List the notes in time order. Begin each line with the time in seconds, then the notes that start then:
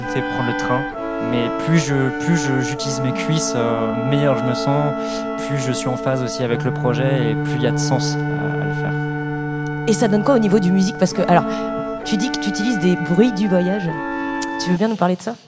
0.00 B3 D4 B4 G5
0.92 C#4 E4 A4 E5
1.86 D4 F#5
2.75 A3 C#4 E5
6.47 D3 D4 F#5
11.09 A3 C#4 E5
12.00 D4 F#5
13.41 G5
13.85 C#4 E4 A5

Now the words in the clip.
de prendre le train, mais plus je plus j'utilise mes cuisses, euh, meilleur je me sens, plus je suis en phase aussi avec le projet et plus il y a de sens à- à le faire. Et ça donne quoi au niveau du musique? Parce que, alors, tu dis que tu utilises des bruits du voyage. Tu veux bien nous parler de ça?